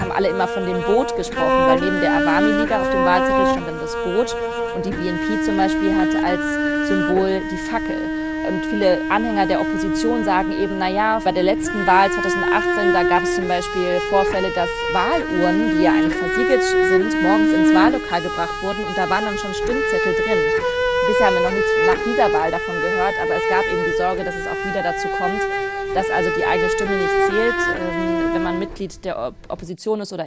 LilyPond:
\new Staff \with { instrumentName = "cello" } { \time 4/4 \tempo 4 = 67 ais4. c'8 d'4 c'4 | ais4. dis'4. d'4 | dis'1~ | dis'4 f'2 gis'4 |
ais'4 dis'4 fis'4 dis'4 | gis'2 a'4 b'4 | a'8 gis'8 a'2 g'4~ | g'4 a'4 g'8 f'8 e'4 | }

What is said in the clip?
haben alle immer von dem Boot gesprochen, weil neben der Awami-Liga auf dem Wahlzettel stand dann das Boot und die BNP zum Beispiel hat als Symbol die Fackel. Und viele Anhänger der Opposition sagen eben, na ja, bei der letzten Wahl 2018, da gab es zum Beispiel Vorfälle, dass Wahluhren, die ja eigentlich versiegelt sind, morgens ins Wahllokal gebracht wurden und da waren dann schon Stimmzettel drin. Bisher haben wir noch nichts nach dieser Wahl davon gehört, aber es gab eben die Sorge, dass es auch wieder dazu kommt, dass also die eigene Stimme nicht zählt, ähm, wenn man Mitglied der Opposition ist oder